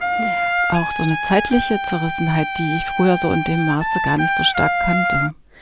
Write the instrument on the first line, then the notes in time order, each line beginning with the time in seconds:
trumpet
0.00 F5
0.74 G#5
1.50 G5
3.79 A5
4.18 G5
4.54 F5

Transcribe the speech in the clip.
ja. auch so eine zeitliche Zerrissenheit, die ich früher so in dem Maße gar nicht so stark kannte.